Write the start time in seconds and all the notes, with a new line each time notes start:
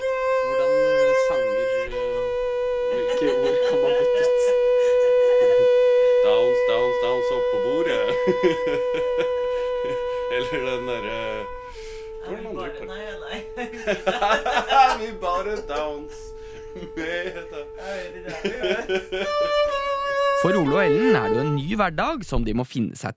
0.00 C5
1.91 B4
11.73 A4
19.23 D5
19.70 C#5
20.65 A4